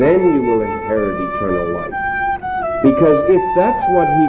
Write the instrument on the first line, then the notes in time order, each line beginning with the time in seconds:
flute
0.00 A4
0.94 D5
1.90 G5
2.40 F#5
2.62 E5
2.84 D5
3.35 A5
3.81 G5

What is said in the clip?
then you will inherit eternal life. Because if that's what he